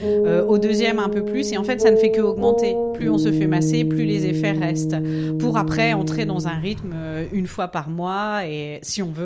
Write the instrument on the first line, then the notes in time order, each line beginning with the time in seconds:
tuba
0.00 G#3
1.78 A3
2.40 A#3
2.99 D#3